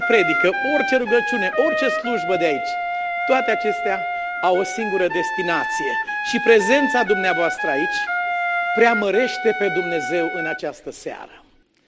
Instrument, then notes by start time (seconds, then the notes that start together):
trumpet
0.00 F5
0.51 G5
1.05 G#5
1.52 D#5
2.03 F5
4.53 F#5
4.79 G#5
5.09 A5
6.06 G#5
6.58 A5
7.06 F#5
7.57 G#5
8.06 F5
9.11 F#5